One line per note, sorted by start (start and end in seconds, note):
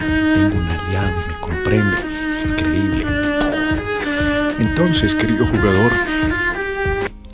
0.00 0.50 D#4
0.50 1.51 G#4
1.52 1.76 F#4
1.76 2.01 F4
2.01 3.02 D#4
3.03 3.52 D4
3.52 3.77 D#4
3.77 4.02 G#4
4.03 4.52 D4
4.52 5.53 D#4
5.56 6.06 F4
6.06 6.30 D#4
6.30 6.54 F4
6.54 7.05 G4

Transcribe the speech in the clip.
tengo un aliado y me comprende. Increíble. Entonces, querido jugador,